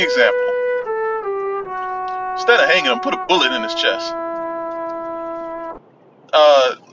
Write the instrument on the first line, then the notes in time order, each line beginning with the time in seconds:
trombone
0.00 B4
0.85 A4
1.23 G4
1.64 F#4
3.28 E4